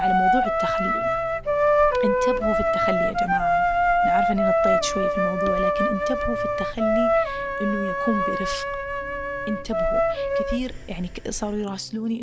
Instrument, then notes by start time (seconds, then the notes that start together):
flute
0.00 F#5
0.44 E5
1.45 D5
1.91 B4
2.40 E5
3.13 F5
3.27 G5
3.38 F5
4.35 E5
4.80 D5
6.77 E5
7.24 C#5
9.69 E5
10.14 C#5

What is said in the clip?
على موضوع التخلي. انتبهوا في التخلي يا جماعة. أنا عارفة إني نطيت شوي في الموضوع لكن انتبهوا في التخلي إنه يكون برفق. انتبهوا. كثير يعني صاروا يراسلوني